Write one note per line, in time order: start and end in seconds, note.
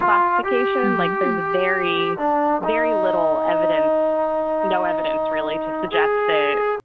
0.00 0.44 F4
0.44 2.18 G4
2.18 2.61 D4
2.63 5.91 D#4
5.91 6.79 G#4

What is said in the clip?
classification. Like there's very, very little evidence, no evidence really to suggest that,